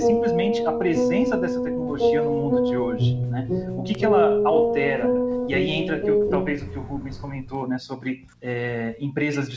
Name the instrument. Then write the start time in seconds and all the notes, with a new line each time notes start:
tuba
0.00 A#3
0.94 B3
1.99 A#3
2.49 B3
2.98 B2
3.49 F#3
4.00 G#3
4.51 A#3
5.01 B3
5.52 F#3
6.01 G#3
6.30 F#3